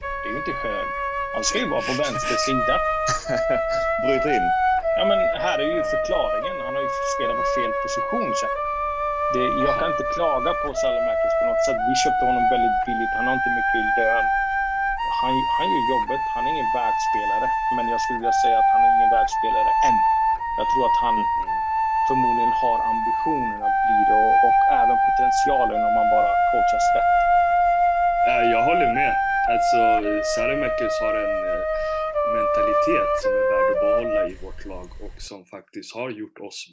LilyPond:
\new Staff \with { instrumentName = "flute" } { \time 4/4 \tempo 4 = 56 cis''2 dis''4 e''4 | fis''8 e''8 dis''4 cis''2 | d''2 e''4 fis''4 | g''2 ais''4 a''4~ |
a''4 g''4 a''4 ais''4 | a''2 g''2 | f''2. g''8 f''8 | dis''2 d''4 c''8 d''16 dis''16 | }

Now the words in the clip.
Det är ju inte höger. Han ska ju vara på vänster sida. Bryta in. Ja, men här är ju förklaringen. Han har ju spelat på fel position, känner det, jag kan inte klaga på Salamakis på något sätt. Vi köpte honom väldigt billigt. Han har inte mycket i lön. Han, han gör jobbet. Han är ingen världsspelare. Men jag skulle vilja säga att han är ingen världsspelare än. Jag tror att han mm förmodligen har ambitionen att bli det och, och även potentialen om man bara coachas rätt. Eh, jag håller med. Alltså, Saremäkers har en eh, mentalitet som är värd att behålla i vårt lag och som faktiskt har gjort oss